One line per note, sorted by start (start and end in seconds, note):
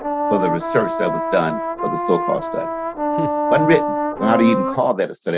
0.00 0.59 D4
0.59 1.77 E4
1.77 2.37 F4
2.37 2.96 E4
2.96 4.16 D4
4.17 4.77 C4